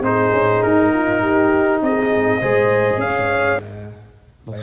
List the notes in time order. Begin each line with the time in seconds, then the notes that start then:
0.00 C4 D#4 G#4 C5
0.32 C#4
0.62 D#4 A#4
0.93 F4
1.21 G4
1.81 C4 G#4 D#5
2.40 G#3 G#4 C5
2.97 C#4 F5
3.03 C#5